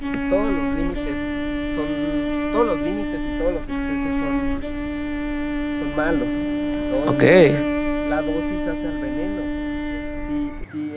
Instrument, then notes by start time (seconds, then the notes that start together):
viola
0.00 C#4
0.94 D4
3.67 C#4
4.61 D4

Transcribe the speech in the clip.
todos los límites son. Todos los límites y todos los excesos son. son malos. ¿no? Ok. Entonces, la dosis hace al veneno. Si, si